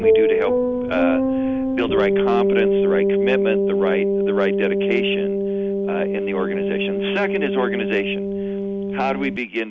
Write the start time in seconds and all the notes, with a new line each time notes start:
0.00 A3
0.46 B3
0.93 C4
1.88 G3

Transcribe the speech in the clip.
we do to help uh, build the right competence, the right commitment, the right the right dedication uh, in the organization? Second is organization. How do we begin